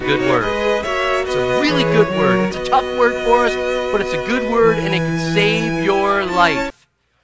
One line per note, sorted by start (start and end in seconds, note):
0.00 0.19 B3
0.00 0.40 D#4
0.00 0.40 F#4
0.00 0.19 B4
0.19 0.40 A#3
0.19 0.40 C#5
0.40 0.83 G#3
0.40 0.82 G#4
0.40 0.83 B4
0.40 0.82 D#5
0.82 1.27 A#3
0.82 1.65 F#4
0.82 1.25 C#5
0.82 1.24 E5
1.25 1.69 B3
1.25 2.10 B4
1.25 1.67 D#5
1.65 2.08 E3
1.65 2.07 G#4
1.65 2.51 C#5
2.08 2.50 F#3
2.08 4.59 F#4
2.08 2.53 A#4
2.51 4.61 B3
2.51 6.31 B4
2.51 4.60 D#5
4.61 5.86 E3
4.61 6.70 E4
4.61 6.27 G#5
5.86 6.28 E4
6.27 6.70 C#4
6.27 6.70 C#5
6.27 6.69 A5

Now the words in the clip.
good word. It's a really good word. It's a tough word for us, but it's a good word and it could save your life.